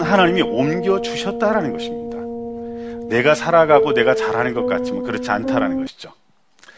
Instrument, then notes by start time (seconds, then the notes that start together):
tuba
0.00 A#3
3.68 A3
4.55 B3
5.42 C4